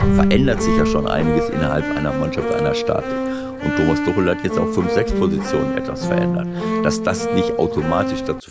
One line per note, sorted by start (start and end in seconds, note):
0.00 0.57 G3
0.58 1.18 A3
1.22 1.52 A#3
1.52 1.79 C4
1.79 2.07 D4
2.07 2.37 C4
2.40 3.00 A#3
3.00 3.59 C4
3.59 4.49 D4
4.49 4.79 A3
4.82 5.09 A#3
5.09 5.39 G3
5.44 6.01 C4
6.01 6.60 F3
6.60 7.17 A3
7.17 7.77 A#3
7.81 8.40 C4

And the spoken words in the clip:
verändert sich ja schon einiges innerhalb einer Mannschaft, einer Statik. Und Thomas Tuchel hat jetzt auf fünf, sechs Positionen etwas verändert. Dass das nicht automatisch dazu